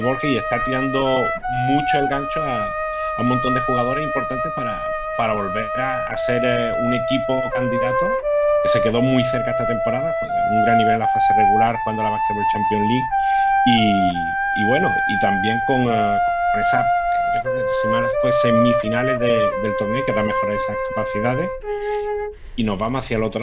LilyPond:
\new Staff \with { instrumentName = "flute" } { \time 4/4 \tempo 4 = 86 dis''4. e''8 fis''4 dis''4~ | dis''1~ | dis''8. e''2 c''4 d''16~ | d''8. e''2 f''4 g''16~ |
g''8. a''2 g''4 f''16~ | f''16 g''2~ g''8 f''4~ f''16~ | f''4 c''4 d''4 dis''8 d''8 | c''2. gis'4 | }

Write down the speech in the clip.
Borges y está tirando mucho el gancho a, un montón de jugadores importantes para, para volver a, ser eh, un equipo candidato que se quedó muy cerca esta temporada, un gran nivel en la fase regular, jugando la Basketball Champions League. Y, bueno, y también con, eh, esa, eh, yo creo que si más fue semifinales del torneo, que era mejorar esas capacidades. Y nos vamos hacia el otro